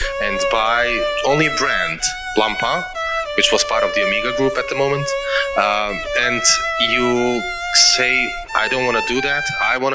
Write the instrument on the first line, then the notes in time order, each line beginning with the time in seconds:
violin
0.01 C#5
0.64 D5
1.28 E5
1.99 F#5
2.94 E5
3.25 D5
4.54 C#5
5.88 E5
6.05 D5
6.20 E5
7.14 F5
8.48 A5
9.14 G5